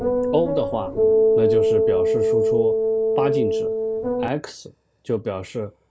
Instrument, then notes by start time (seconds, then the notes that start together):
tuba
0.00 B3
0.44 C#4
0.95 A3
4.03 B3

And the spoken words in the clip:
o 的话，那就是表示输出八进制，x 就表示